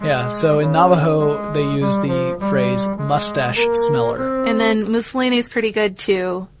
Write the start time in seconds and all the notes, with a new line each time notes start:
0.00 G#3
0.59 C#3
1.18 G#3
1.80 G3
2.07 F3
2.40 G3
2.96 G#3
3.55 A#3
4.16 C4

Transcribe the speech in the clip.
Yeah, so in Navajo, they use the phrase mustache smeller. And then Mussolini's pretty good too.